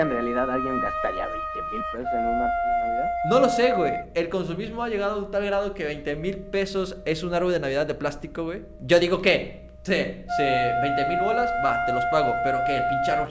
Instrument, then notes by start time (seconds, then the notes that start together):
flute
0.00 D#5
2.03 F5
4.03 D#5
10.27 F5